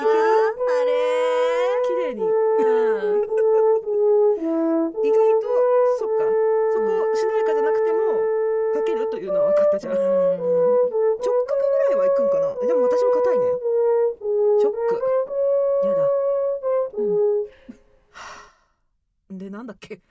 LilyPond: \new Staff \with { instrumentName = "horn" } { \time 4/4 \tempo 4 = 110 a'4 b'2. | a'4. gis'8 a'4 gis'4 | e'4 a'4 b'4 a'4~ | a'1~ |
a'4 d''4 cis''4 b'4 | a'8 b'8 cis''2 b'4~ | b'4 ais'4 gis'4 ais'8 c''8 | cis''2~ cis''8 c''8 gis'4 | }